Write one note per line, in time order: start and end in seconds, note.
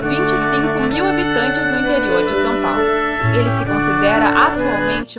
0.00 0.92 D3
0.00 0.91 A3
0.00 0.89 F#4
0.00 0.92 D5
0.89 3.19 D4
0.89 1.37 D4
0.89 1.80 A4
0.89 2.25 F#5
1.37 1.83 C#4
1.83 2.05 B3
1.83 2.74 B4
2.07 2.29 A3
2.25 2.74 G3
2.25 3.62 E5
2.74 3.20 A3
2.74 3.43 A4
3.21 3.63 A2
3.21 3.66 C#4
3.45 3.66 G4
3.63 4.09 D3
3.63 5.03 D4
3.63 4.57 F#4
3.63 4.10 D5
4.12 4.35 D4
4.12 4.57 A4
4.36 4.56 C#4
4.56 5.01 B3
4.56 5.03 G#4
4.56 5.02 B4